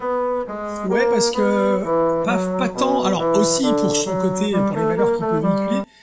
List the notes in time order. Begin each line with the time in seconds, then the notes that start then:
0.00 B3
0.47 G#3
0.89 A#3
1.33 B3
1.84 E3
2.27 F#3
2.73 B2
3.17 E3
3.61 D3
4.04 F#3
4.52 G3
4.73 A3
4.96 A#3
5.20 A3
5.41 G3